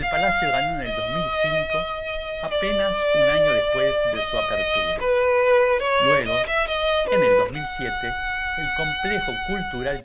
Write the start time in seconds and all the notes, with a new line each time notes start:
0.02 F5
0.84 D#5
2.50 D5
4.14 D#5
5.00 B4
5.79 C#5
6.25 D#5
6.47 E5
6.67 D#5
7.06 B4
7.54 F#5